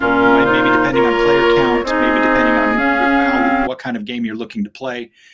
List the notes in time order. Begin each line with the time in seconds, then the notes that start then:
0.00 A#2 C#4 F4 A#4
0.44 D#4 C5
0.91 A#3 F4 A#4 C#5
1.82 C4 D#4 G#4 D#5
2.76 C#4 F5
3.23 C4